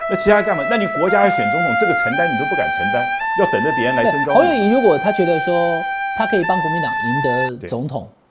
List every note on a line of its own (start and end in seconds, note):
0.00 1.07 E5
1.07 2.12 F5
2.12 3.19 G5
3.19 4.27 A5
4.29 6.42 G5
6.42 7.49 A5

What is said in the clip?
那其他人干嘛？那你国家要选总统，这个承担你都不敢承担，要等着别人来征召。侯友谊如果他觉得说他可以帮国民党赢得总统，